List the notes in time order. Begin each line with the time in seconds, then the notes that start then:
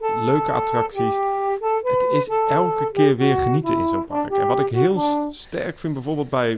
0.00 A4
0.92 G4
1.60 A4
1.82 B4
2.26 A4
2.92 G4
3.15 F#4
3.60 E4
4.06 D4
4.28 G4
4.70 F#4
4.92 D4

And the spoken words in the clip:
leuke attracties. Het is elke keer weer genieten in zo'n park. En wat ik heel st- sterk vind bijvoorbeeld bij